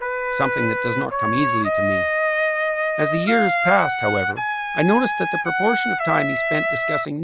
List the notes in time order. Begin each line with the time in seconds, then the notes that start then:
0.00 B4
1.10 C#5
1.64 D#5
3.26 F5
3.78 F#5
4.36 G#5
5.45 F#5
5.99 E5